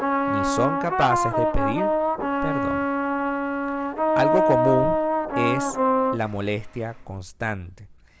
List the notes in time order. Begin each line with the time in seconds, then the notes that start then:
0.00 C#4
0.89 F#4
1.10 F4
1.32 D#4
1.54 C#4
1.74 D#4
2.21 C#4
3.96 D#4
5.29 C#4
5.74 C4